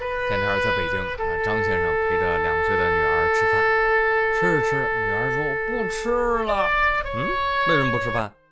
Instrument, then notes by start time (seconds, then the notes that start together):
oboe
0.00 B4
1.18 A4
6.47 D5
7.04 C#5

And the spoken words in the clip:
前天在北京啊，张先生陪着两岁的女儿吃饭，吃着吃着，女儿说：“我不吃了。”嗯，为什么不吃饭？